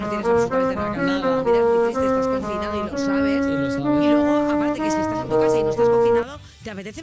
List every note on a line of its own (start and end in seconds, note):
0.00 0.22 G#3
0.22 0.46 A#3
0.49 0.73 C4
0.74 0.95 G#3
0.95 1.19 C#4
1.21 1.44 C4
1.44 1.92 A#3
1.92 2.40 C4
2.40 2.88 G#3
2.90 3.82 C#4
3.82 4.77 D4
4.77 5.25 D#4
5.28 5.75 D#3
5.75 6.23 A#3